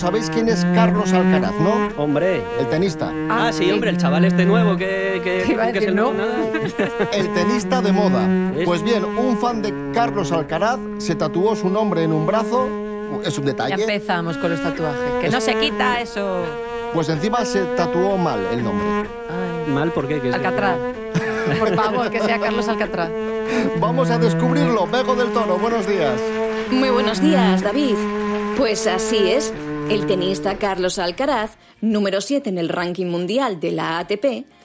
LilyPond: \new Staff \with { instrumentName = "cello" } { \time 4/4 \tempo 4 = 63 dis8 f8 fis8 gis8 ais4 dis4 | f4 ais4 a4 ais8 gis8 | fis4 gis4 cis4 gis4~ | gis2. cis'8 b8 |
a8 gis16 ais4~ ais16 b4 ais8 gis8 | ais4 b4 a4 gis4 | a4 e4 gis4 a4 | gis8 fis8 gis4 a4 d4 | }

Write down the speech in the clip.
¿Sabéis quién es Carlos Alcaraz, no? Hombre. El eh, tenista. Ah, sí, hombre, el chaval este nuevo que, que, es el nuevo no. Nadal. El tenista de moda. Pues bien, un fan de Carlos Alcaraz se tatuó su nombre en un brazo. Es un Ya detalle. empezamos con los tatuajes. Que no se quita eso. Pues encima se tatuó mal el nombre. Ay. Mal, ¿por qué? Que es- Alcatraz. Por favor, que sea Carlos Alcatraz. Vamos a descubrirlo. Bego del Toro, buenos días. Muy buenos días, David. Pues así es. El tenista Carlos Alcaraz, número 7 en el ranking mundial de la ATP,